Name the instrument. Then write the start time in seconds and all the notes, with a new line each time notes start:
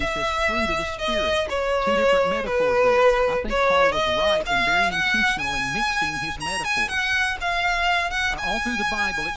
violin
0.00 E5
0.98 D#5
1.49 C#5
2.46 B4
3.49 C#5
3.92 D#5
4.46 F5
4.91 F#5
5.38 G#5
6.40 A#5
6.64 G#5
6.88 F#5
7.40 F5
8.10 F#5
8.38 G#5